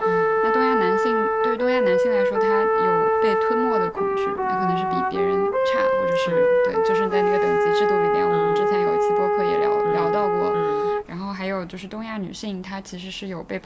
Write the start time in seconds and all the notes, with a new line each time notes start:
0.00 A4
1.58 B4
2.34 A4
3.96 G4
4.36 F#4
5.14 G4
5.52 C5
6.31 B4
6.72 A4
7.10 G#4